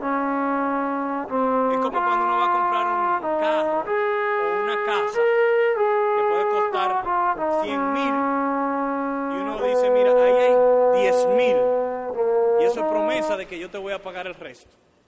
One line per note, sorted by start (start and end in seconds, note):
0.00 1.28 C#4
1.28 1.92 C4
1.94 3.21 F4
3.21 3.85 D#4
3.85 5.13 G#4
5.14 5.76 A#4
5.76 6.72 G#4
6.72 7.04 F#4
7.04 7.36 F4
7.37 7.66 D#4
7.66 9.58 C#4
9.59 12.13 B3
12.13 12.76 A#3
12.76 13.40 D#4